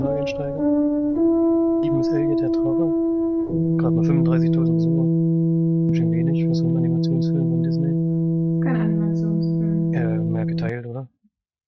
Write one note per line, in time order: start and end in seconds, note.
0.00 0.57 C#4
0.57 1.15 D4
1.15 3.46 E4
3.49 10.69 E3